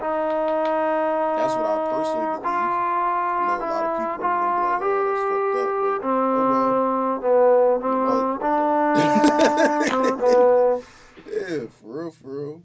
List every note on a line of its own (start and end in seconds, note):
0.00 2.40 D#4
2.44 3.59 F4
3.59 4.19 E4
4.21 4.81 F4
4.81 6.01 G4
6.02 7.21 C4
7.21 7.80 B3
7.80 8.40 C4
8.41 9.88 D4
9.88 10.18 C4
10.19 10.79 B3